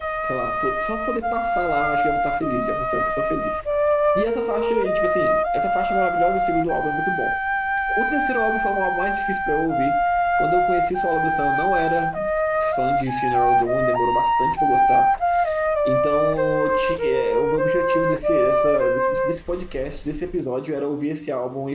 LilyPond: \new Staff \with { instrumentName = "flute" } { \time 4/4 \tempo 4 = 99 dis''2 f''2 | dis''2 d''4 ais'4 | dis''4 f''2 g''4~ | g''1 |
f''2 g''2 | dis''4 f''8 gis''8 g''8 dis''8 ais''4 | g''4 f''8 dis''8 d''4 c''4 | ais'4 c''4 d''4 c''4 | }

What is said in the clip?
sei lá, só poder passar lá, eu acho que já vou estar feliz, já vou ser uma pessoa feliz. E essa faixa aí, tipo assim, essa faixa é maravilhosa, o segundo álbum é muito bom. O terceiro álbum foi um álbum mais difícil pra eu ouvir. Quando eu conheci the Sun, eu não era fã de Funeral Doom, demorou bastante pra gostar. Então, é, o meu objetivo desse, dessa, desse, podcast, desse episódio, era ouvir esse álbum e